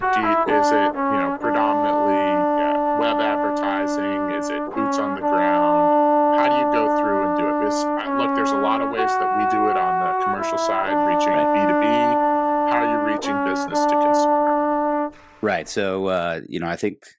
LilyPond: \new Staff \with { instrumentName = "trombone" } { \time 4/4 \tempo 4 = 127 fis'8 e'8 d'4 cis'4 d'4~ | d'1~ | d'2 cis'4 d'4~ | d'1~ |
d'4 cis'2 fis'4~ | fis'2 e'4 d'4~ | d'1 | cis'4 d'2. | }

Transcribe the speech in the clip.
You, is it you know predominantly uh, web advertising? Is it boots on the ground? How do you go through and do it? Because uh, look, there's a lot of ways that we do it on the commercial side, reaching B two B. How are you reaching business to consumer? Right. So uh, you know, I think